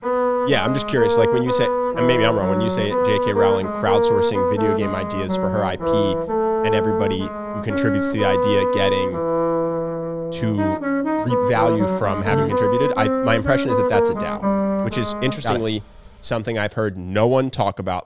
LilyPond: \new Staff \with { instrumentName = "bassoon" } { \time 4/4 \tempo 4 = 125 b4 gis4 ais4 b4 | e4 fis4 b4 ais8 gis8 | ais4 b8 a8 gis4 fis4 | e4 a2 gis4 |
cis'4 b2 e4~ | e2 dis'8 cis'8 dis'8 b8 | e8 fis8 gis8 a8 b4 c'4 | cis'8 b8 ais8 gis8 g4 gis4 | }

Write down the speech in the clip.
Yeah, I'm just curious. Like when you say, and maybe I'm wrong, when you say J.K. Rowling crowdsourcing video game ideas for her IP, and everybody who contributes to the idea getting to reap value from having Mm-hmm. contributed, I my impression is that that's a DAO, which is interestingly something I've heard no one talk about.